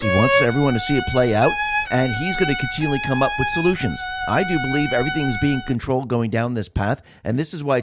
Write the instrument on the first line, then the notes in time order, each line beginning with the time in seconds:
violin
0.01 C#5
0.46 F#5
1.40 G#5
1.86 F#5
2.80 G#5
3.75 F#5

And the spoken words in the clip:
He wants everyone to see it play out, and he's going to continually come up with solutions. I do believe everything is being controlled going down this path, and this is why